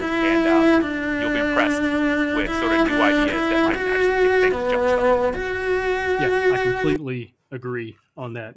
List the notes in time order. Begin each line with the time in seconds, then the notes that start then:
0.00 E4
0.81 D4
2.46 E4
2.88 D4
3.31 E4
3.74 F#4
4.51 B3
5.33 F#4